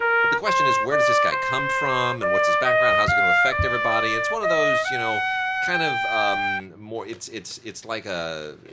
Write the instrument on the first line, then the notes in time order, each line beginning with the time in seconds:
trumpet
0.00 A#4
0.45 C5
0.90 D5
1.31 C5
2.21 D5
2.64 D#5
3.07 F5
3.51 D5
4.42 D#5
4.84 F#5
5.72 G5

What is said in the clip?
but the question is where does this guy come from? And what's his background? How's it going to affect everybody? It's one of those you know kind of um, more it's it's it's like a